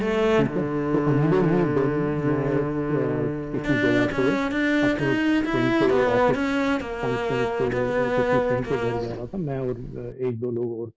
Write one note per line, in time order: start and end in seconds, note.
0.00 0.45 A3
0.46 3.64 D3
3.64 4.09 D4
4.11 4.51 C#4
4.51 4.97 D4
4.99 5.44 D#4
5.44 5.90 E4
5.90 6.34 B3
6.34 6.80 C#4
6.80 7.71 A#3
7.72 8.63 B3
8.63 9.09 A#3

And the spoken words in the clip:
ठीक है। तो अगले ही दिन मैं आ, किसी जगह से अपने फ्रेंड के ऑफ़िस फ़ंक्शन से किसी फ्रेंड के घर जा रहा था, मैं और एक दो लोग और